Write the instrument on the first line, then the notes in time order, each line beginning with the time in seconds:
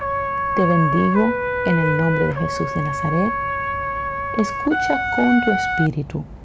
trumpet
0.00 C#5
1.14 B4
2.35 C#5
4.70 F#5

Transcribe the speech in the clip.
te bendigo en el nombre de Jesús de Nazaret. Escucha con tu espíritu